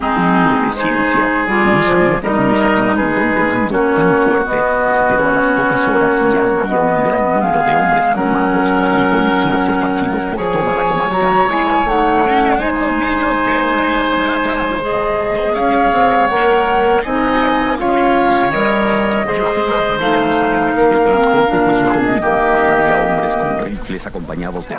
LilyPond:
<<
  \new Staff \with { instrumentName = "flute" } { \time 4/4 \tempo 4 = 81 gis'4 c''4 d''4 dis''4 | b'4 cis''4 dis''4 cis''4~ | cis''4 dis''4 f''4 fis''4~ | fis''2 gis''4 ais''8 gis''8 |
fis''4 gis''2. | dis''4 f''4 fis''4 gis''4 | f''4 dis''2 f''4~ | f''4.~ f''16 dis''2~ dis''16 | }
  \new Staff \with { instrumentName = "oboe" } { \time 4/4 dis'4 gis'2 ais'4 | gis'4 fis'2.~ | fis'2 gis'4 ais'4~ | ais'2 cis''2~ |
cis''4 c''2.~ | c''4 cis''2 dis''4 | cis''2 c''2 | ais'4. gis'8 g'2 | }
  \new Staff \with { instrumentName = "clarinet" } { \time 4/4 c'4 dis'4 f'4 dis'4~ | dis'4 cis'4 b4 cis'4~ | cis'4 b2 cis'4~ | cis'2 gis'4 fis'8 e'8 |
dis'8 cis'8 dis'2. | gis'2 ais'4 dis'4 | f'4 ais'4 gis'4 dis'4~ | dis'8 c'8 d'4 ais2 | }
  \new Staff \with { instrumentName = "bassoon" } { \time 4/4 gis2 g8 f8 g4 | gis4 ais4 b2 | ais4 b4 gis4 fis4~ | fis2 f4 fis8 gis8 |
a4 gis2.~ | gis4 cis'8 c'8 ais4 c'4 | cis'4 g4 gis4 a4 | ais4 ais,4 dis2 | }
>>